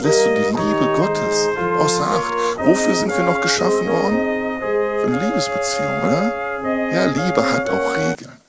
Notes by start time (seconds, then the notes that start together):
0.00 G3 A#3 A#4 D#5
0.55 D#3 D#4 G4 C#5
1.01 G#3 G#4 C5
1.55 F3 F4 A4
2.04 A#3 A#4 C#5
2.57 C4 D#4 G#4 D#5
3.05 C#4 F5
3.57 G#3 C4 D#5
3.84 A#3 C#4
4.09 C4 D#4
4.58 G#3 G#4 C5
5.09 C#4 C#5 F5
6.62 C4 D#5
7.14 C#4 C#5 F5
7.39 C4
7.65 A#3 C#4 F#5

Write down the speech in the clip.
lässt du die Liebe Gottes außer Acht. Wofür sind wir noch geschaffen worden? Für eine Liebesbeziehung, oder? Ja, Liebe hat auch Regeln,